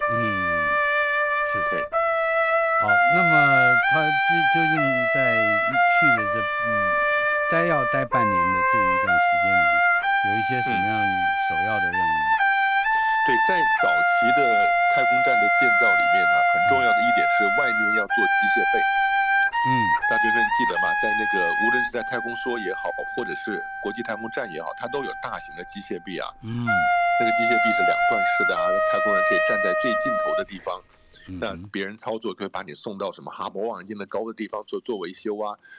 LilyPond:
\new Staff \with { instrumentName = "trumpet" } { \time 4/4 \tempo 4 = 63 d''2 e''4 f''4 | g''4 e''4 f''8 d''4.~ | d''8 c''4 f''4 g''4.~ | g''8 a''8 g''8 a''4 f''4.~ |
f''2. g''4~ | g''8 ais''8 gis''8 ais''16 gis''4~ gis''16 g''4~ | g''1 | f''2 dis''2 | }